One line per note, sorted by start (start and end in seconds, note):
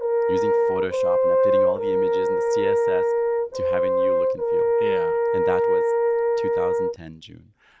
0.00 0.87 A#4
0.90 1.75 C5
1.75 3.49 A#4
3.51 4.38 C5
4.38 6.96 A#4